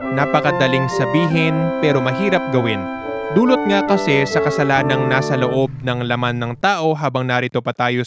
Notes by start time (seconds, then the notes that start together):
0.00 C4 G4 C5 E5
0.44 F3 F4 A5
0.87 G3 D5 A#5
1.28 C4 E4 C5 G5
3.01 C#4 A4
3.44 D4 F#5
3.86 G3 B4 E5
4.30 A3 C#4 A4
4.52 G4
4.73 D3 A3 F#4 D5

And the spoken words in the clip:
Napakadaling sabihin pero mahirap gawin. Dulot nga kasi sa kasalanang nasa loob ng laman ng tao habang narito pa tayo